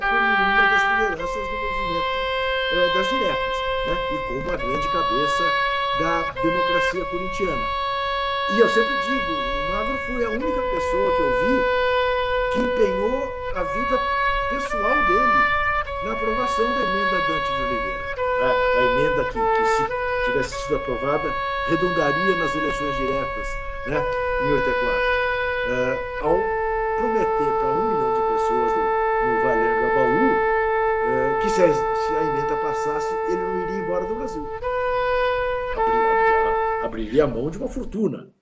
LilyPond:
\new Staff \with { instrumentName = "oboe" } { \time 4/4 \tempo 4 = 52 g'4 c''2. | cis''4. c''8 cis''2~ | cis''4 b'2~ b'8. cis''16~ | cis''8. d''4 cis''2 b'16~ |
b'8. a'8 b'8 cis''2~ cis''16~ | cis''8. b'2 a'4~ a'16~ | a'1~ | a'2 b'4 a'4 | }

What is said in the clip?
como uma das lideranças do movimento uh, das diretas, né, e como a grande cabeça da democracia corintiana. E eu sempre digo, o Magro foi a única pessoa que eu vi que empenhou a vida pessoal dele na aprovação da emenda Dante de Oliveira. A, a emenda que, que, se tivesse sido aprovada, redundaria nas eleições diretas né, em 84. Uh, eh, ao prometer para um milhão de pessoas do, no Vale do Gabaú uh, que se a, se a, emenda passasse, ele não iria embora do Brasil. Abri, abri, a, abriria a mão de uma fortuna